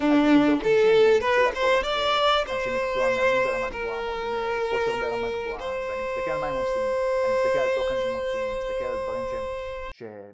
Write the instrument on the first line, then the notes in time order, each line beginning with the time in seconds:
violin
0.00 D4
0.63 A4
1.20 B4
1.54 C5
1.82 D5
2.47 C5
3.72 A#4
5.59 C5